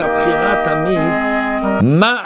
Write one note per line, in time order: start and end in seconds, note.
0.00 0.92 D#3
0.00 0.93 A#3
0.00 0.92 G4
0.00 1.81 D#5
0.93 1.62 G#3
0.93 1.81 C4
0.93 1.62 G#4
1.62 1.81 G3
1.62 1.81 A#4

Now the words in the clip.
הבחירה תמיד, מה